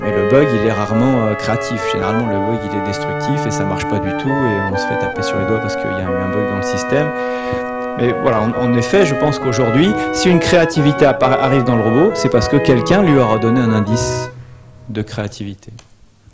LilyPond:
<<
  \new Staff \with { instrumentName = "trumpet" } { \time 4/4 \tempo 4 = 134 dis''2 e''2~ | e''8 fis''16 g''16 fis''2.~ | fis''4 g''8 a''4 g''4 fis''8~ | fis''4. dis''2~ dis''8~ |
dis''2 cis''4 dis''4~ | dis''4 e''4 fis''4 gis''4 | fis''4 e''4 dis''4 e''8 dis''8~ | dis''8 cis''2~ cis''8 b'4 | }
  \new Staff \with { instrumentName = "horn" } { \time 4/4 c''2 cis''2~ | cis''4 a'2.~ | a'2~ a'8 b'4 cis''8~ | cis''4. b'2~ b'8~ |
b'2 cis''4 b'4 | dis''4 cis''4 b'2 | cis''2 b'2~ | b'2 ais'4 fis'4 | }
  \new Staff \with { instrumentName = "trombone" } { \time 4/4 gis'1 | a'8 e'8 d'2.~ | d'4. e'4 d'4 cis'8~ | cis'4. fis'2~ fis'8~ |
fis'1 | gis'2 fis'4 e'4 | cis'4 fis'2 e'8 fis'8 | gis'4 fis'4. e'8 dis'4 | }
  \new Staff \with { instrumentName = "tuba" } { \time 4/4 gis2 cis'2 | a4 d'4. d4.~ | d8 d'4 cis'4 b4 ais8~ | ais4. b2~ b8~ |
b2 ais4 b4 | c'4 cis'4 dis'4 e'4 | ais8 fis8 gis8 ais8 b8 ais8 gis8 fis8 | e4 fis2 b,4 | }
>>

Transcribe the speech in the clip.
Mais le bug, il est rarement euh, créatif. Généralement, le bug, il est destructif et ça marche pas du tout et on se fait taper sur les doigts parce qu'il y a eu un bug dans le système. Mais voilà, en, effet, je pense qu'aujourd'hui, si une créativité arrive dans le robot, c'est parce que quelqu'un lui aura donné un indice de créativité.